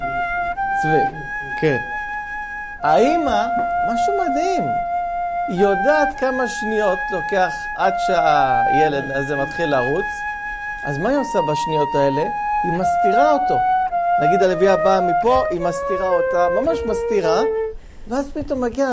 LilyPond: \new Staff \with { instrumentName = "flute" } { \time 4/4 \tempo 4 = 108 f''4 g''4 gis''2~ | gis''4 f''2.~ | f''2 g''4 gis''4~ | gis''2 f''4 g''4 |
gis''1 | ais''2 gis''4 f''4 | fis''4 f''4 dis''4 f''8 dis''8 | cis''4 c''4 ais'4 a'4 | }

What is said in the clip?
צבי, כן. האימא, משהו מדהים. היא יודעת כמה שניות לוקח עד שהילד הזה מתחיל לרוץ, אז מה היא עושה בשניות האלה? היא מסתירה אותו. נגיד הלוויה באה מפה, היא מסתירה אותה, ממש מסתירה, ואז פתאום מגיעה